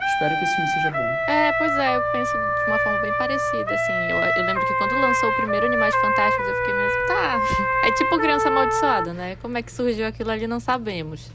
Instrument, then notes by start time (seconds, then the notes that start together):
trumpet
0.00 G5
0.93 E5
1.85 D5
3.66 E5
4.55 C5
5.47 D5
5.93 C5
6.38 B4
7.31 C5
8.18 A4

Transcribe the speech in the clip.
Espero que esse filme seja bom. É, pois é, eu penso de uma forma bem parecida, assim. Eu, eu lembro que quando lançou o primeiro Animais Fantásticos, eu fiquei mesmo, tá. É tipo criança amaldiçoada, né? Como é que surgiu aquilo ali, não sabemos.